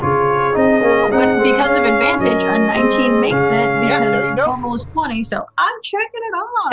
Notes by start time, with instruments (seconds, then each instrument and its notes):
0.00 tuba C#3, trombone F4, horn G#4, trumpet C#5
0.53 tuba C4, trombone D#4, trumpet D#5
0.82 tuba A#3, trombone C#4
1.11 tuba C4, trombone D#4, trumpet F#5
1.37 tuba G#3, trombone C4
1.63 trombone C#4, tuba C#4, trumpet F5
2.19 tuba F#3, horn A#4, trumpet D#5
2.73 tuba G#3, trombone C4, horn G#4
3.30 tuba C#3, trombone C#4, trumpet F5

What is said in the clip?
oh, but because of advantage, a 19 makes it because there you the go. normal is 20. So I'm checking it off.